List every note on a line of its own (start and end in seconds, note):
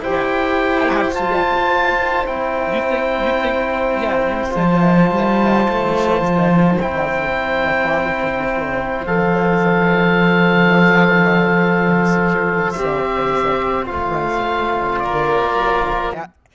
0.00 1.11 E4
0.00 1.13 G4
0.00 15.02 C5
0.00 1.15 G5
1.11 2.25 F4
1.11 2.26 A5
2.25 4.54 C4
2.25 4.49 E4
2.25 4.53 G5
4.49 5.11 F3
4.49 6.76 F4
4.56 6.81 A5
5.11 5.67 G3
5.69 6.21 A3
6.21 6.78 F3
6.80 9.06 C4
6.80 9.07 E4
6.80 9.06 G5
9.06 12.74 F3
9.06 12.75 A4
9.06 12.71 F5
12.71 13.85 G4
12.71 13.84 E5
12.78 13.90 C4
13.85 15.03 A3
13.85 16.11 F4
13.85 14.99 F5
14.99 16.14 A#3
14.99 16.14 A#4
14.99 16.12 D5